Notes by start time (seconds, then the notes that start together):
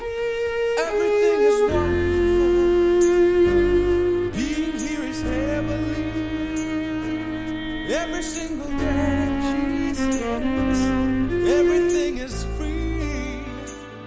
0.00 A#4
0.87 G#4
1.71 F4
4.32 D#4
8.69 C#4
9.96 C4
10.19 A#3
10.41 C4
11.29 F4